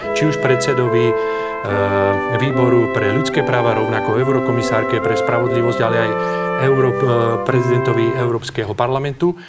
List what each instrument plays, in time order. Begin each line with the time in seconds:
0.00 tuba G#3, trombone E4, horn B4, trumpet E5
0.83 tuba A3, horn A4, trumpet C5
1.66 tuba B3, trombone D4, horn G4, trumpet D5
2.49 trombone C4, tuba C4, trumpet E5
3.31 tuba B3, trombone D4, trumpet G5
4.14 tuba C4, trombone C4, trumpet E5
4.61 tuba B3
5.00 tuba A3, horn C5, trumpet F5
5.44 tuba G3, trumpet E5
5.81 tuba F3, trombone A4, trumpet D5
6.66 tuba G3, trombone G4, horn B4
7.09 trombone F4
7.48 tuba C3, trombone E4, horn G4, trumpet C5